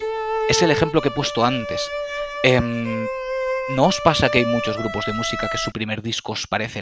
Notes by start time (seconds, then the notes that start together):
0.00 A4
0.95 D5
2.84 C5
3.83 D5
4.76 E5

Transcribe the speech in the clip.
Es el ejemplo que he puesto antes. Em, ¿No os pasa que hay muchos grupos de música que su primer disco os parece